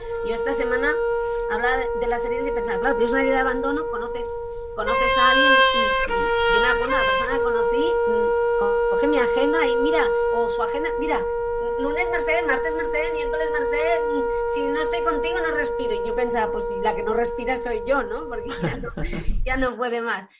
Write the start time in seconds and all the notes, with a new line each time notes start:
0.00 A#4
4.85 C5
6.08 A#4
6.88 C5
7.28 A#4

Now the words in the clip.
Yo esta semana hablaba de las heridas y pensaba, claro, tienes una herida de abandono, conoces, conoces a alguien y, yo me acuerdo la persona que conocí, mm, coge mi agenda y mira, o su agenda, mira, lunes Mercedes, martes Mercedes, miércoles Mercedes, mm, si no estoy contigo no respiro. Y yo pensaba, pues si la que no respira soy yo, ¿no? Porque ya no, puede más.